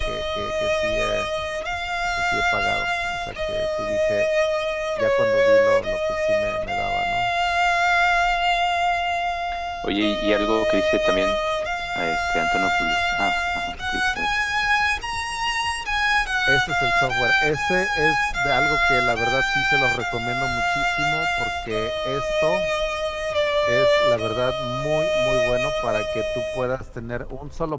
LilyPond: \new Staff \with { instrumentName = "violin" } { \time 4/4 \tempo 4 = 72 dis''2 f''2 | dis''2 cis''4 dis''4 | f''1 | dis''2 f''2~ |
f''8 fis''8 gis''4 ais''4 gis''8 fis''8 | f''8 g''8 gis''4 f''4 g''4 | f''2 dis''2 | d''4 dis''2. | }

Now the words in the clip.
que, que, sí, he, que sí he pagado. O sea que sí dije, ya cuando vi lo, lo que sí me, daba, ¿no? Oye, y algo que dice también este Antonopoulos. Ah, ajá, Este es el software. Ese es de algo que la verdad sí se los recomiendo muchísimo porque esto es la verdad muy, muy bueno para que tú puedas tener un solo